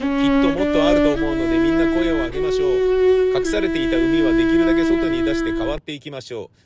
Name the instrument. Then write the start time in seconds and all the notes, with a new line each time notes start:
viola
0.00 C#4
0.58 D4
1.15 E4
2.33 F#4
3.44 E4